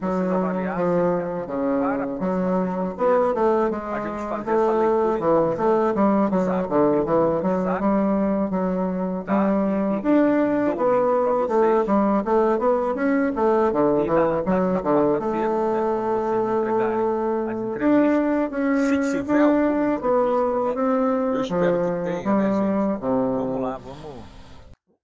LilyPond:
\new Staff \with { instrumentName = "bassoon" } { \time 4/4 \tempo 4 = 81 fis4 f4 cis4 fis4 | b8 a8 gis4 a4 e8 a8 | g8 fis8 d8 e8 fis8 g4 fis8~ | fis8 g4 d'4 b4 a8 |
g8 a8 b8 cis'8 a8 d8 e8 fis8 | d8 a2.~ a8 | d'4 cis'4 d'4 b4 | c'4 f4 g4 c4 | }